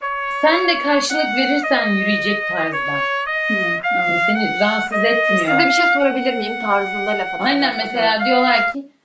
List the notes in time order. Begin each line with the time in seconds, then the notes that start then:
0.01 C#5
1.09 F#5
1.63 D#5
2.72 C#5
3.26 D#5
3.83 F5
4.34 F#5
4.91 D#5
5.47 F5
5.99 F#5
8.19 F5